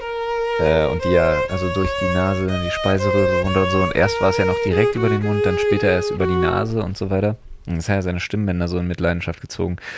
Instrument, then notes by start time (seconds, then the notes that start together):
violin
0.00 A#4
0.99 C5
1.48 C#5
2.48 D#5
2.98 C5
3.44 C#5
3.97 A#4
4.70 G#4
4.96 F#4
5.21 G#4
6.18 F#4